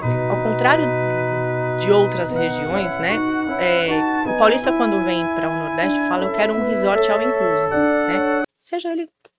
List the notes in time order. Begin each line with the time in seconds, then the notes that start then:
0.00 B2 D#4 F#4 B4
2.28 B3 B4
2.35 F#5
2.71 C#4 E4
3.08 D#4 F#4
3.47 C#4 E4
3.86 D#4 F#4 A5
4.25 B3 D#4 G#5
4.62 E4
5.80 D4
6.17 C#4 A4 E5
6.54 B3 B4
6.91 A3 A4 C#5
7.70 D4 D5 F#5
8.09 C#5